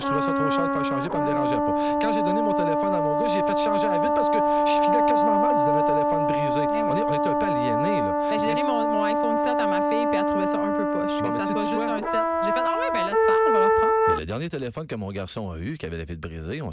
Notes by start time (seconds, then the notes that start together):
0.00 C#4
1.11 D4
12.03 E4
13.11 A4